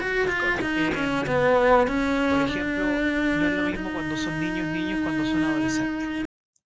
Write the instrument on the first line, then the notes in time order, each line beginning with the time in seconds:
cello
0.00 F#4
0.28 F4
0.61 D#4
0.94 C#4
1.26 B3
1.87 C#4
2.48 D4
3.75 D#4